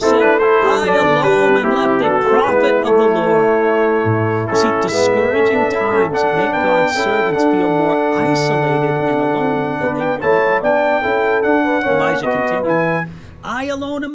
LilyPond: <<
  \new Staff \with { instrumentName = "trumpet" } { \time 4/4 \tempo 4 = 147 a'8 b'8 c''4 d''4 b'4 | g'4 a'4 b'4 cis''4~ | cis''2. a'4 | e''2. fis''4 |
g''2 fis''2~ | fis''1~ | fis''8 g''8 a''4 g''2 | fis''2 dis''4 gis''4 | }
  \new Staff \with { instrumentName = "horn" } { \time 4/4 e'4 a'2 g'4 | e'4 fis'4 e'2~ | e'1~ | e'4 a'2. |
b'4 a'2.~ | a'1 | b'4 cis''4 d''4 a'4~ | a'8 b'8 cis''4 b'2 | }
  \new Staff \with { instrumentName = "trombone" } { \time 4/4 c'8 d'8 e'4 d'2 | e'4 d'8 c'8 b4 a4~ | a2. cis'4 | b4 cis'8 d'8 e'8 cis'8 d'4~ |
d'4 e'4 d'2~ | d'1~ | d'4 e'4 d'4 e'4 | d'4 cis'4 fis'4 e'4 | }
  \new Staff \with { instrumentName = "tuba" } { \time 4/4 a4. g8 fis8 d8 g4 | c'4 b8 a8 gis4 a4~ | a2 a,4 a4 | gis4 a8 b8 cis'8 a8 d'8 cis'8 |
b4 cis'4 d'2 | d2 d'4 c'4 | b4 a4 b4 cis'4 | d'4 ais4 b4 e4 | }
>>